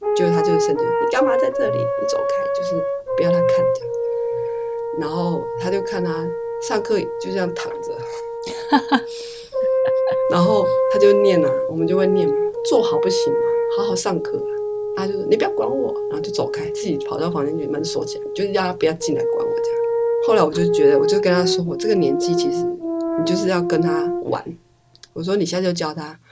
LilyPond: \new Staff \with { instrumentName = "horn" } { \time 4/4 \tempo 4 = 79 gis'4 ais'8 c''8 cis''2 | c''4 ais'2.~ | ais'1~ | ais'8 c''2. gis'8~ |
gis'8 ais'2 gis'4.~ | gis'1~ | gis'4 ais'2 gis'4 | fis'8 f'4. e'4 f'4 | }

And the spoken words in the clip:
就是他就是生气，你干嘛在这里？你走开，就是不要他看这样。然后他就看他上课就这样躺着，然后他就念啊，我们就会念嘛，坐好不行吗？好好上课啊。他就说你不要管我，然后就走开，自己跑到房间去，门锁起来，就是让他不要进来管我这样。后来我就觉得，我就跟他说，我这个年纪其实你就是要跟他玩。我说你现在就教他。